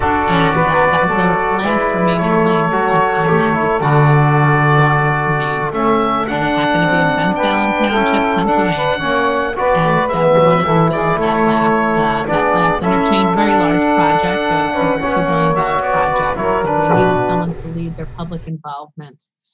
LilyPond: <<
  \new Staff \with { instrumentName = "oboe" } { \time 4/4 \tempo 4 = 110 d''1 | cis''2. d''4~ | d''2~ d''8 e''4 fis''8~ | fis''4. g''2 fis''8~ |
fis''4. d''4 e''4. | d''8 cis''2 d''4 e''8~ | e''8 fis''2.~ fis''8~ | fis''8 e''8 d''4 cis''8 b'4. | }
  \new Staff \with { instrumentName = "saxophone" } { \time 4/4 a'4 b'4 a'4 b'4 | a'1~ | a'1~ | a'4. b'4 a'4. |
b'8 cis''4 b'2 a'8 | gis'8 a'2 gis'4 a'8~ | a'2. b'8 cis''8~ | cis''4. b'8 ais'4 fis'4 | }
  \new Staff \with { instrumentName = "trombone" } { \time 4/4 fis'2. e'4~ | e'4 fis'4 g'8 e'8 fis'4~ | fis'2~ fis'8 cis'4 d'8~ | d'2~ d'8 e'4 d'8~ |
d'8 cis'4 fis'4 b4 e'8~ | e'2~ e'8 d'4 e'8~ | e'8 d'2. cis'8~ | cis'8 fis'4. e'8 d'4. | }
  \new Staff \with { instrumentName = "double bass" } { \time 4/4 d'8 cis'8 b4 fis4 gis4 | a4 fis4 a4 d4~ | d2~ d8 a4 d'8~ | d'8 c'4 b4 cis'4 d'8~ |
d'8 ais4 b8 a8 gis8 fis8 e8~ | e8 a2 b4 cis'8~ | cis'8 d'2~ d'8 cis'8 b8 | ais4 b4 fis4 b,4 | }
>>